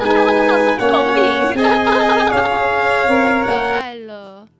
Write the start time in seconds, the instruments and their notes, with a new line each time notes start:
0.00 tuba G#3, saxophone D#4, violin B4, trumpet G#5
0.78 tuba A#3, saxophone C#4, violin C#5, trumpet F#5
1.53 tuba C4, saxophone G#4, violin D#5, trumpet G#5
2.30 tuba C#4, violin C#5, trumpet F5
3.07 tuba C4, saxophone A#4
3.43 tuba A#3, trumpet F#5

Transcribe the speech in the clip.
说这样子不公平。太可爱了。